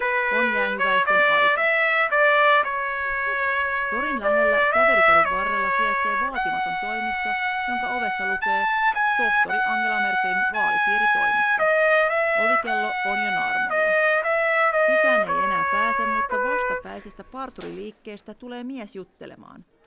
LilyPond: \new Staff \with { instrumentName = "trumpet" } { \time 4/4 \tempo 4 = 114 b'4. cis''8 d''4 e''4 | d''4 cis''2. | d''4 e''4 cis''2 | fis''1 |
a''4 gis''4 fis''2 | gis''2 dis''4 e''4 | fis''2 dis''4 e''4 | dis''4 cis''2 b'4 | }